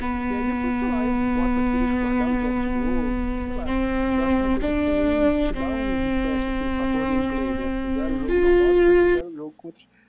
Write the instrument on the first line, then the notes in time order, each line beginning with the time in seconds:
viola
0.00 B3
3.66 C4
4.61 D4
5.53 C4
8.28 F4